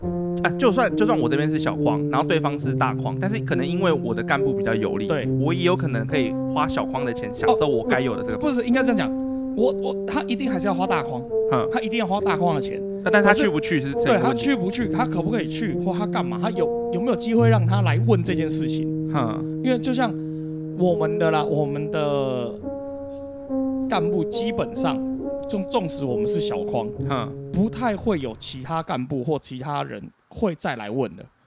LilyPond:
\new Staff \with { instrumentName = "tuba" } { \time 4/4 \tempo 4 = 69 f4 dis4 d4 c4 | f4 g4 c4 c'4 | b8 a8 b4 c'4 g4 | c'8 ais8 a4 g4 a4 |
ais4 dis4 f4 ais4 | ais,4 dis2. | gis2 cis'4 c'8 gis8 | ais8 c'8 cis'4 gis4 cis4 | }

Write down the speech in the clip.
啊，就算就算我这边是小框，然后对方是大框，但是可能因为我的干部比较有利，对我也有可能可以花小框的钱享受我该有的这个。不是应该这样讲，我我他一定还是要花大框。他一定要花大框的钱，但是他去不去是对他去不去，他可不可以去，或他干嘛？他有有没有机会让他来问这件事情？因为就像我们的啦，我们的干部基本上，纵纵使我们是小框，不太会有其他干部或其他人会再来问的。